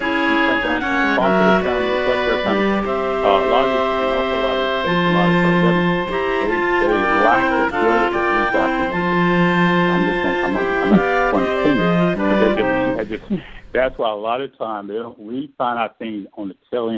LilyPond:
<<
  \new Staff \with { instrumentName = "clarinet" } { \time 4/4 \tempo 4 = 148 cis''2 fis''4 e''4 | d''2. e''4~ | e''1 | a''2. ais''4 |
a''4 g''2 f''4 | g''2 a''2~ | a''2 g''4 f''4 | dis''8 d''8 dis''4 d''4 c''4 | }
  \new Staff \with { instrumentName = "oboe" } { \time 4/4 gis'2 cis''4 ais'4 | b'2. c''4~ | c''1~ | c''1~ |
c''4 d''4 c''8 ais'8 a'4 | d''4 c''2.~ | c''2. d''4 | c''2 b'4 g'4 | }
  \new Staff \with { instrumentName = "clarinet" } { \time 4/4 e'4. dis'8 cis'4 fis'4~ | fis'2 g'2~ | g'1 | f'2. g'4 |
f'4. e'16 d'16 e'4 f'4~ | f'4 e'4 f'2~ | f'2 g'2~ | g'4 gis'8 f'8 d'8 dis'16 f'16 dis'4 | }
  \new Staff \with { instrumentName = "cello" } { \time 4/4 cis'4. b8 ais8 gis8 fis4 | b2 g4 c'4~ | c'1 | f2. e'4 |
f'4 ais4 c'4 d'8 c'8 | ais4 c'4 f2~ | f4 f'4 e'4 b4 | c'4 f4 g4 c4 | }
>>